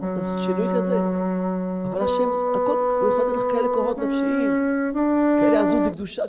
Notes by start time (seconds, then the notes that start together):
0.00 F#3
1.98 B3
3.96 C#4
4.93 D4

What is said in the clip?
לעשות שינוי כזה, אבל השם, הכל, הוא יכול לתת לך כאלה כוחות נפשיים, כאלה עזות דקדושה,